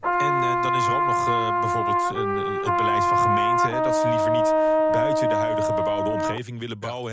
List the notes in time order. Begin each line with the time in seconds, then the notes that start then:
0.04 F4
2.14 G4
2.66 F4
3.70 D#4